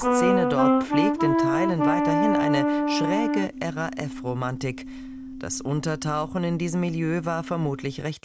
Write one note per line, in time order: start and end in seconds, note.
0.02 0.55 B3
0.55 0.84 C4
0.88 1.16 D4
1.16 1.73 E4
1.75 3.48 D4
3.48 8.06 C4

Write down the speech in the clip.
Szene dort pflegt in Teilen weiterhin eine schräge RAF-Romantik. Das Untertauchen in diesem Milieu war vermutlich recht